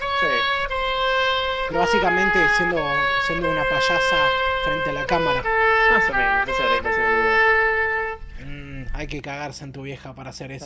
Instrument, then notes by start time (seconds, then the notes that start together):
oboe
0.00 C#5
0.69 C5
1.72 A#4
2.05 G#4
2.76 C#5
3.42 C5
5.08 B4
5.44 A4
6.12 G4
6.47 C5
6.83 A4